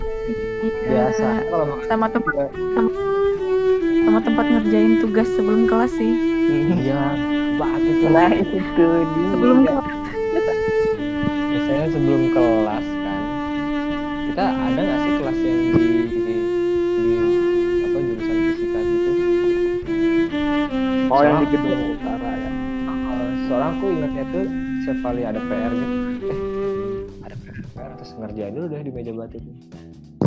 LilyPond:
\new Staff \with { instrumentName = "viola" } { \time 4/4 \tempo 4 = 71 a'2. fis'8 g'8 | fis'8 e'8 d'8 e'8 fis'4 e'4 | d'4 e'4 d'2 | a'4 d'4 e'4 d'4~ |
d'4 c'8 d'8 e'4 f'4~ | f'4. e'8 f'4. e'8 | d'8 c'8 d'4 c'2~ | c'2 b4 g4 | }